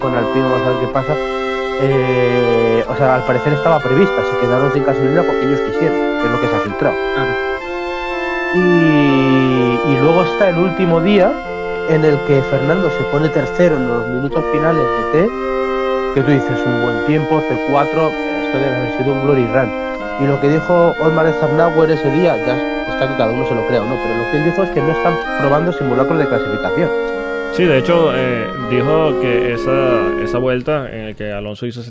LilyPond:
<<
  \new Staff \with { instrumentName = "oboe" } { \time 4/4 \tempo 4 = 63 c''4 e''4 g''4 f''4~ | f''4 e''4 f''4 g''4 | a''2 g''4. f''8~ | f''2. d''4 |
dis''4 f''4 g''2~ | g''4 f''2 g''4~ | g''4 gis''4 g''4 f''4~ | f''4 dis''2 cis''4 | }
  \new Staff \with { instrumentName = "viola" } { \time 4/4 g'4 c''4 d''4 c''4 | d''4 a'4. d''8 c''4~ | c''4 d''2 c''4~ | c''2. ais'4 |
c''4 ais'2. | c''2 ais'2 | c''2 cis''8 dis''16 gis'4~ gis'16 | ais'2 gis'8 fis'8 f'4 | }
  \new Staff \with { instrumentName = "horn" } { \time 4/4 e'4 g'2 a'4 | g'2 f'8 ais'8 g'4 | f'2. e'4 | a'2. f'4 |
g'4 f'4 dis'2~ | dis'2 d'4 dis'4~ | dis'4 f'4. dis'8 cis'4~ | cis'2 c'4 gis4 | }
  \new Staff \with { instrumentName = "bassoon" } { \time 4/4 c4 c'4 b4 a4 | b4 cis'4 d'4 e'4 | f'8 e'8 d'8 c'8 ais4 c'4 | f2. ais4 |
c'4 d'4 dis'4 d'4 | c'4 gis4 ais4 dis'8 d'8 | c'8 ais8 gis4 ais8 c'8 cis'8 c'8 | ais8 gis8 fis4 gis4 cis4 | }
>>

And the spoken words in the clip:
con Alpine, vamos a ver qué pasa. Eh, o sea, al parecer estaba prevista, se quedaron sin gasolina porque ellos quisieron, es lo que se ha filtrado. Claro. Y, y luego está el último día, en el que Fernando se pone tercero en los minutos finales de test, que tú dices un buen tiempo, C4, esto debe haber sido un glory run. Y lo que dijo Otmar Zafnauer ese día, ya está que cada uno se lo crea o no, pero lo que él dijo es que no están probando simulacros de clasificación. Sí, de hecho, eh, dijo que esa, esa vuelta en la que Alonso hizo ese